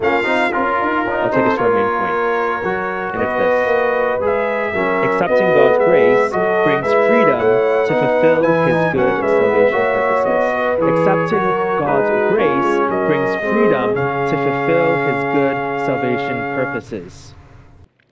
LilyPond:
<<
  \new Staff \with { instrumentName = "trumpet" } { \time 4/4 \tempo 4 = 114 f''4 ais'4. c''8 cis''4~ | cis''2 dis''2 | e''2 dis''4 e''4 | dis''4 e''4 fis''2 |
gis''4 fis''8 e''2 dis''8~ | dis''8 cis''2 b'4 cis''8~ | cis''8 dis''2 f''4.~ | f''1 | }
  \new Staff \with { instrumentName = "horn" } { \time 4/4 f'2~ f'8 a'8 ais'4~ | ais'2 b'2~ | b'4 ais'4 fis'4 gis'4 | a'4 b'4 cis''4 b'4~ |
b'4 ais'8 b'4 cis''4. | b'4. ais'4 gis'8 fis'8 f'8~ | f'8 ais'4 gis'2~ gis'8~ | gis'1 | }
  \new Staff \with { instrumentName = "trombone" } { \time 4/4 cis'8 dis'8 f'4 dis'4 f'4~ | f'4 fis'2. | gis'4 cis'4 b2 | fis'4 e'2 dis'4 |
e'8 dis'8 cis'4 b8 fis'4.~ | fis'8 gis'4 fis'4 dis'4 cis'8~ | cis'4. c'4 cis'4.~ | cis'1 | }
  \new Staff \with { instrumentName = "tuba" } { \time 4/4 ais8 c'8 cis'8 dis'8 cis'8 c'8 ais4~ | ais4 fis4 b4 ais4 | gis4 fis4 b8 a8 gis4 | fis4 gis4 a4 b4 |
e4 fis8 gis4 ais4 b8~ | b8 e4 fis4 gis4 ais8 | gis8 fis4 gis4 cis4.~ | cis1 | }
>>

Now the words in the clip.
I'll take us to our main point, and it's this Accepting God's grace brings freedom to fulfill his good salvation purposes. Accepting God's grace brings freedom to fulfill his good salvation purposes.